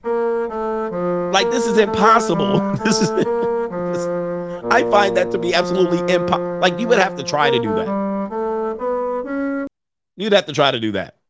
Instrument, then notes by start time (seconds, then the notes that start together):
bassoon
0.04 A#3
0.48 A3
0.90 F3
1.38 A#3
1.85 A3
2.32 G3
2.77 A3
3.23 A#3
3.69 F3
4.60 A#2
5.53 F3
7.41 A#3
7.63 A3
7.85 G3
8.29 A3
8.78 B3
9.23 C#4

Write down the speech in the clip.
Like this is impossible. This is this. I find that to be absolutely impossible. Like you would have to try to do that. You'd have to try to do that.